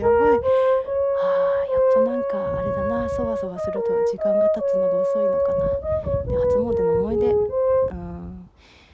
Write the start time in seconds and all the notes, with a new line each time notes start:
0.01 A#4
0.42 C5
0.84 C#5
1.67 C5
2.07 C#5
3.55 D#5
3.75 A#4
4.18 D#5
4.58 C#5
5.82 D#5
6.03 C#5
6.27 B4
6.66 A#4
7.07 G#4
7.49 C5